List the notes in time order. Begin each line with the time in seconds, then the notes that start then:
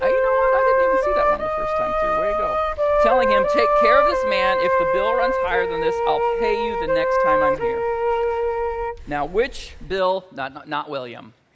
0.00 C5
1.02 D5
1.38 D#5
2.77 D5
3.09 C5
3.43 D5
4.11 C5
5.50 A#4
6.87 C5
7.58 A#4